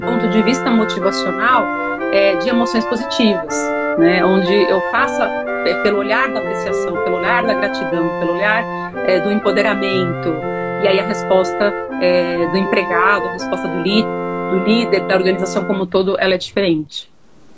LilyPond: <<
  \new Staff \with { instrumentName = "trumpet" } { \time 4/4 \tempo 4 = 121 f''2 e''4 f''4 | g''4 a''2 f''4 | g''4 a''4 g''4 f''4 | e''2 f''4 g''4 |
a''2 g''4 e''4~ | e''8 f''2.~ f''8 | g''4 a''2 g''4 | f''1 | }
  \new Staff \with { instrumentName = "horn" } { \time 4/4 c''2.~ c''8 b'8 | c''4. d''8 e''4 d''4~ | d''8 c''4. d''2 | c''1~ |
c''2 d''4 c''4~ | c''1~ | c''2.~ c''8 ais'8 | a'1 | }
  \new Staff \with { instrumentName = "trombone" } { \time 4/4 a'2 g'4 f'4 | g'4 f'4 e'4 a'4 | g'4 f'4 d'4 g'4~ | g'4 a'8 g'8 f'4. e'8 |
f'2 g'2~ | g'4 a'2. | e'4 f'2 e'4 | c'1 | }
  \new Staff \with { instrumentName = "tuba" } { \time 4/4 f2 c'4 d'4 | e'4 f'4 cis'4 d'4 | e'4 f'4 b2 | c'4 f8 g8 a8 f8 c'4 |
f2 b4 c'4 | c4 f2 f'4 | c'4 f8 g8 a8 ais8 c'4 | f1 | }
>>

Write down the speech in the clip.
ponto de vista motivacional é, de emoções positivas né? Onde eu faça é, pelo olhar da apreciação, pelo olhar da gratidão, pelo olhar é, do empoderamento. E aí a resposta é, do empregado, a resposta do, li, do líder, da organização como um todo, ela é diferente.